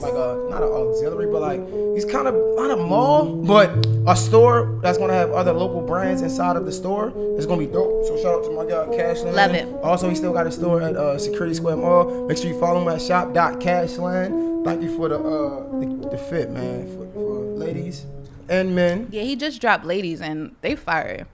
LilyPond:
\new Staff \with { instrumentName = "tuba" } { \time 4/4 \tempo 4 = 105 b4 a4 gis8 fis8 gis4 | a4 d8 e4 a,4.~ | a,8 a4 b4 c'4 fis8~ | fis8 gis4 a2 ais8~ |
ais8 b8 cis'8 dis'8 b8 e8 fis8 gis8 | e8 b2.~ b8~ | b4 e'4. dis'8 cis'8 c'8 | cis'4 fis4 gis4 cis4 | }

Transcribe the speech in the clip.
like a not an auxiliary, but like he's kind of not a mall, but a store that's gonna have other local brands inside of the store. It's gonna be dope. So shout out to my guy Cashland. Love it. Also, he still got a store at uh, Security Square Mall. Make sure you follow him at shop.cashland. Thank you for the uh the, the fit, man, for, for ladies and men. Yeah, he just dropped ladies and they fire.